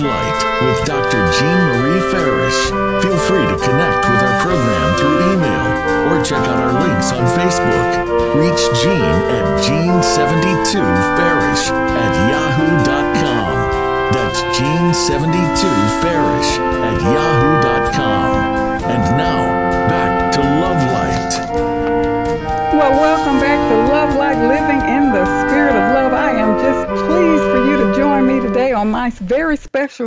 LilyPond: <<
  \new Staff \with { instrumentName = "flute" } { \time 4/4 \tempo 4 = 67 e''4 g''4 e''4 d''4 | g''4 dis''8 d''8 c''2 | f''4 d''4 e''4 f''8 a''8 | g''1 |
a''2. g''4~ | g''4 f''2.~ | f''4 g''4 gis''4 g''4~ | g''8 f''8 dis''4 d''2 | }
  \new Staff \with { instrumentName = "oboe" } { \time 4/4 c''4 d''4. c''8 b'8 c''8 | d''4 c''4 g'4 f'8 g'8 | a'4 ais'2 c''4 | d''4 c''4. b'8 c''4~ |
c''4 e''4 a'4 d''4 | c''4 a'2. | ais'1 | g'4. a'8 b'2 | }
  \new Staff \with { instrumentName = "clarinet" } { \time 4/4 a'4 g'2.~ | g'4. f'8 dis'8 d'8 c'4 | f'2 g'4 f'8 e'8 | d'4 e'4 f'4 g'4 |
f'4 e'4 f'2 | e'4 c'2. | d'4 dis'4 f'4 dis'4 | d'4 dis'8 f'8 g'2 | }
  \new Staff \with { instrumentName = "bassoon" } { \time 4/4 a4 b4 c'4 g8 a8 | b8 g8 c'4. ais8 a8 g8 | f4 ais4 a8 g8 a4 | b4 c'4 d'4 e'4 |
f'4 cis'4 d'8 c'8 ais4 | c'4 f2. | ais4 dis'4 d'4 dis'4 | b4 c'4 g2 | }
>>